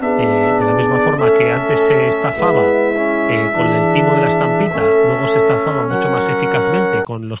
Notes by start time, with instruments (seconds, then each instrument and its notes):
0.00 tuba B3, trombone D4, horn G#4, trumpet E5
0.60 trumpet D5
1.16 tuba A3, trombone C#4, horn A4, trumpet E5
2.36 tuba G#3, trombone B3, horn E4
2.96 trombone C#4
3.52 tuba E3, trombone D4, horn G#4
4.71 tuba A3, trombone C#4, horn A4
5.88 tuba F#3, horn A#4, trumpet F#5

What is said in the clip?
de la misma forma que antes se estafaba eh, con el timo de la estampita, luego se estafaba mucho más eficazmente con los